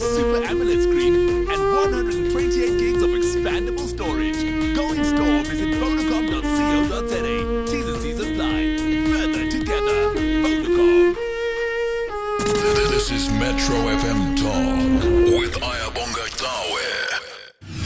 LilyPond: \new Staff \with { instrumentName = "viola" } { \time 4/4 \tempo 4 = 124 ais4 f'2 g'4 | f'1~ | f'16 dis'2 d'4 dis'8.~ | dis'4~ dis'16 d'4 ais4.~ ais16~ |
ais4 dis'2. | gis'4 dis'4 f'4 ais'4~ | ais'4 gis'2 cis'4~ | cis'2 c'4 f'4 | }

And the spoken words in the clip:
Super AMOLED screen and 128 gigs of expandable storage. Go in store or visit Vodacom.co.za. T's and C's apply. Further together. Vodacom. This is Metro FM Talk with Ayabonga Tawe.